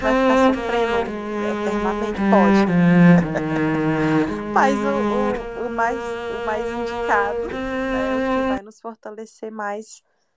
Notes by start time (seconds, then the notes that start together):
0.00 C4
0.54 A#3
1.06 G#3
2.17 G3
2.67 F3
3.22 D#3
4.28 G#3
5.35 A#3
7.51 C4